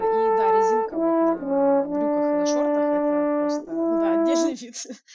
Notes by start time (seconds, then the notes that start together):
0.00 A4
0.92 E4
1.39 C#4
1.84 D4
3.67 E4